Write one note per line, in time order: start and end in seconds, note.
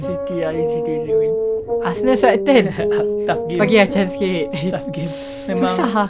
0.01 0.52 C#4
0.52 1.06 A#3
1.06 1.61 A3
1.67 1.94 A#3
1.94 2.18 G#3
2.18 2.73 G3
2.77 3.32 G#3
3.32 3.59 A#3
3.59 3.86 B3
3.88 5.50 C#4
5.50 6.06 A#3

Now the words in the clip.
City, yeah, City easy win. Arsenal Southampton. Tough game. Bagi lah chance sikit. Tough game. Memang Susah lah.